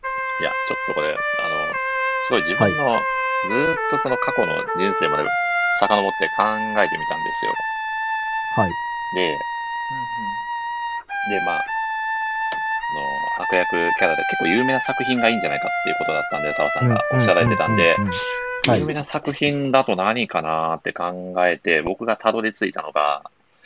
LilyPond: \new Staff \with { instrumentName = "trumpet" } { \time 4/4 \tempo 4 = 103 c''2 d''4 c''4 | d''4 c''4 b'8 a'8 b'4 | a'4 f''4 a''2 | ais''4 a''2 ais''4~ |
ais''2. g''4 | a''2 ais''4 a''4 | g''4 a''8 g''8 f''2 | e''4 d''4 c''4 b'4 | }